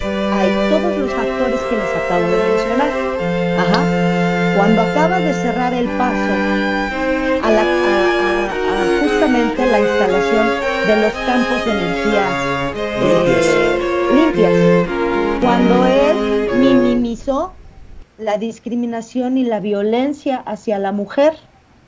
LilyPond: <<
  \new Staff \with { instrumentName = "violin" } { \time 4/4 \tempo 4 = 113 d''2 e''2~ | e''2 f''2~ | f''2. g''4~ | g''2 gis''2 |
fis''2 gis''8 fis''8 f''4 | g''4 gis''4 f''2 | dis''4 f''4 cis''4 c''4 | ais'4 dis''2 cis''4 | }
  \new Staff \with { instrumentName = "violin" } { \time 4/4 b'2 c''2~ | c''1~ | c''2. b'4~ | b'4 c''4 d''2 |
ais'4 gis'8 ais'8 c''4 cis''4~ | cis''4 dis''4. cis''16 c''16 cis''4 | c''2~ c''8 ais'8 a'4 | f'4 ais'4 gis'2 | }
  \new Staff \with { instrumentName = "viola" } { \time 4/4 g'1 | a'4 ais'8 g'8 a'2~ | a'2. d'4~ | d'4 dis'4 f'2 |
fis'8 f'8 dis'4 gis'2 | ais'4 gis'2.~ | gis'8 g'8 f'2. | cis'2 c'4 f'4 | }
  \new Staff \with { instrumentName = "cello" } { \time 4/4 g2 c'4 ais4 | a4 c'4 f2~ | f2. g4~ | g4 c'4 b4 ais4 |
dis'8 cis'8 c'8 ais8 gis4 cis'4 | c'8 ais8 c'4 cis'4 cis4 | gis4 a4 ais4 f4 | ais8 gis8 fis4 gis4 cis4 | }
>>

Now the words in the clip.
hay todos los factores que les acabo de mencionar. Ajá. Cuando acaba de cerrar el paso a, la, justamente la instalación de los campos de energías limpias, eh, cuando él minimizó la discriminación y la violencia hacia la mujer,